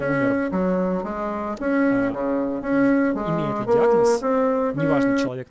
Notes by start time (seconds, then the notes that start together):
0.00 C#4
0.51 F#3
1.03 G#3
1.59 C#4
2.12 C#3
2.61 C#4
3.14 G#3
3.66 A#3
4.21 C4
4.76 C#4